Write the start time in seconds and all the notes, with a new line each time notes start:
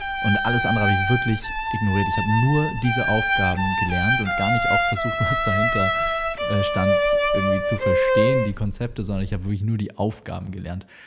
0.00 G5
1.43 A5
2.83 G5
3.56 A5
3.89 G5
4.25 F5
4.95 E5
6.37 D5
7.79 C5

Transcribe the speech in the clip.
Und alles andere habe ich wirklich ignoriert. Ich habe nur diese Aufgaben gelernt und gar nicht auch versucht, was dahinter äh, stand, irgendwie zu verstehen, die Konzepte, sondern ich habe wirklich nur die Aufgaben gelernt.